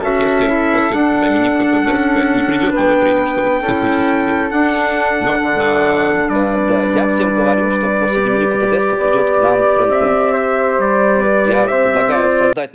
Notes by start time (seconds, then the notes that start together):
0.00 C#4 F#4 A4 E5
0.46 E4
0.93 D4 F#5
1.83 C#4
2.69 B3 B4 G5
3.61 C#4 E4 A4
4.50 D4 F#5
5.42 D3
6.28 G3 B4 D5
8.09 G4
8.98 B3 D5
9.87 C4 E5
10.32 C5
10.78 G3 D5
11.22 B4
11.67 C4 C5 E5
12.11 F4 D5